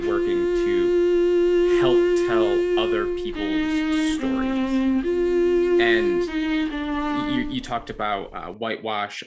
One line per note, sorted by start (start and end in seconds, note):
0.00 3.33 F4
3.34 4.18 D#4
4.19 5.02 C4
5.03 6.27 F4
6.27 6.69 D#4
6.70 7.53 D4